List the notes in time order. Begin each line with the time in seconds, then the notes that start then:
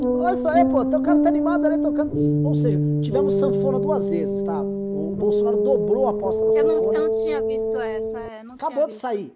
0.00 B3
0.53 C4
1.03 D4
2.13 D3
3.10 G3
5.18 G#3
6.22 A3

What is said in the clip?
Olha isso aí, pô, o cara tá animado ali tocando. Ou seja, tivemos sanfona duas vezes, tá? O, o Bolsonaro dobrou a aposta na eu sanfona. Não, eu não tinha visto essa. É, Acabou de sair.